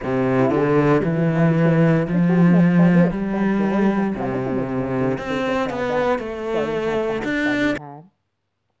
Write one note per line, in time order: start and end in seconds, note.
0.03 0.49 C3
0.49 1.01 D3
1.03 2.07 E3
2.07 3.10 F3
3.10 4.14 G3
4.15 5.17 C3
5.17 5.69 C4
5.69 6.18 B3
6.18 7.22 A3
7.24 7.75 D4